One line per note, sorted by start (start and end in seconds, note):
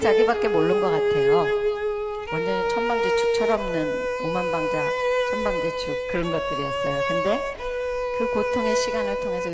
0.00 0.32 A4
0.32 2.26 G#4
2.26 3.57 A#4
3.57 6.21 B4
6.23 7.55 C#5
7.58 9.50 B4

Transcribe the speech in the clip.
자기밖에 모르는 것 같아요. 완전히 천방지축 철없는 오만방자 천방지축 그런 것들이었어요. 근데 그 고통의 시간을 통해서